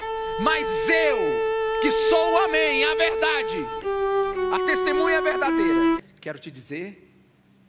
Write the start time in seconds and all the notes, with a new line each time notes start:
0.00 A4
3.82 G4
4.35 F#4
5.45 E4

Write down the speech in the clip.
mas eu que sou o Amém, a verdade, a testemunha verdadeira, quero te dizer